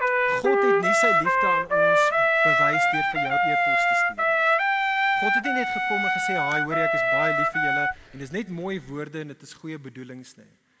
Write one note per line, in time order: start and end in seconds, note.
0.00 0.42 B4
0.44 0.82 G4
0.82 1.24 E5
1.25 1.66 C5
1.70 2.11 D5
2.11 2.72 E5
2.72 2.93 F5
2.93 3.14 G5
3.14 3.24 F5
3.24 4.13 F5
3.24 3.30 G5
4.17 4.59 E5
4.59 5.42 G5
5.44 6.69 F#5
6.70 7.53 E5
7.53 7.95 F#5